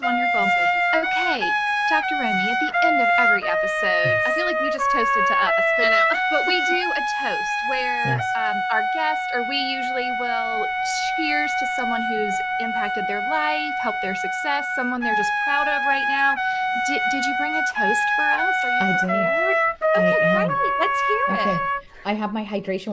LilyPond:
\new Staff \with { instrumentName = "trumpet" } { \time 4/4 \tempo 4 = 88 f''4. fis''8 gis''4 fis''4 | f''4 dis''2 cis''4 | e''4 fis''4 gis''2 | fis''1~ |
fis''1~ | fis''2 gis''2 | fis''2 gis''4 fis''4 | e''4 dis''4 cis''2 | }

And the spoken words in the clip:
wonderful. So. Okay, Dr. Romie, at the end of every episode, Yes. I feel like you just toasted to us, I but know. but we do a toast where Yes. um, our guest or we usually will cheers to someone who's impacted their life, helped their success, someone they're just proud of right now. Did, did you bring a toast for us? Are you I did. prepared? I Okay, great. Let's hear Okay. it. I have my hydration